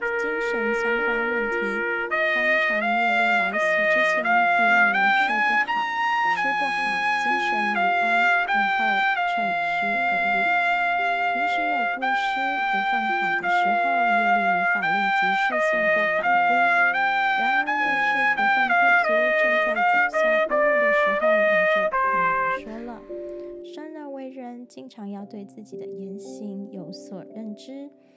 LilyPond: \new Staff \with { instrumentName = "trumpet" } { \time 4/4 \tempo 4 = 85 ais'2. dis''4 | f''4 dis''4 f''4 g''8 gis''8 | ais''4 gis''2 f''4 | g''4 f''2.~ |
f''4 g''2 f''4~ | f''4 g''4 dis''4 f''4 | g''4 gis''4 g''8 f''8 dis''4 | f''8 dis''8 d''4 dis''4 c''4 | }